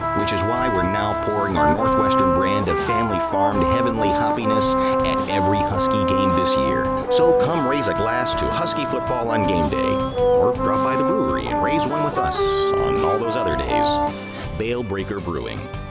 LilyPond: \new Staff \with { instrumentName = "trombone" } { \time 4/4 \tempo 4 = 136 e'2.~ e'8 d'8 | c'2 g'8 f'8 e'8 d'8 | c'4 d'4 c'2 | d'4 c'2. |
b4 e'2.~ | e'4 d'4 c'4 b4 | c'2 d'4 e'8 fis'8 | g'2 e'4 d'4 | }